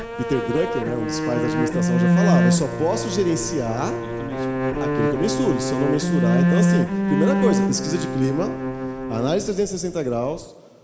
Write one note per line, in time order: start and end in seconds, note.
0.00 0.86 A#3
0.86 1.72 D#3
1.72 2.58 F3
2.60 4.31 A#2
4.31 4.74 C3
4.74 5.14 D3
5.14 6.00 C3
6.01 6.86 F3
6.88 7.72 G3
7.72 9.44 C3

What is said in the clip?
Peter Drucker, né, um dos pais da administração, já falava: eu só posso gerenciar aquilo que eu mensuro. Aquilo que eu mensuro. Se eu não mensurar, então assim, primeira coisa, pesquisa de clima, análise 360 graus,